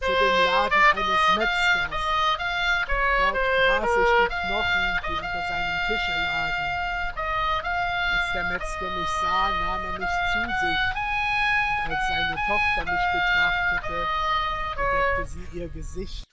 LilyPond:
\new Staff \with { instrumentName = "oboe" } { \time 4/4 \tempo 4 = 126 c''4. d''8 dis''4 f''4 | dis''4 f''4 cis''4 c''4 | ais'4 f''4. dis''8 f''4~ | f''2. dis''4 |
f''2 dis''2~ | dis''4 f''4 fis''4 gis''4~ | gis''4 fis''4 gis''4 f''4~ | f''4 dis''2 cis''4 | }